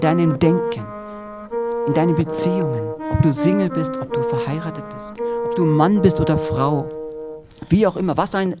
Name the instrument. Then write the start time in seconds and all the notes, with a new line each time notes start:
bassoon
0.00 C4
0.40 A#3
0.75 G#3
1.49 A#3
2.24 D#3
2.97 D#4
3.35 D4
3.68 C4
4.09 A#3
4.46 G#3
5.16 A#3
5.93 D#3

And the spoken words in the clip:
deinem Denken, in deinen Beziehungen, ob du Single bist, ob du verheiratet bist, ob du Mann bist oder Frau, wie auch immer, was dein,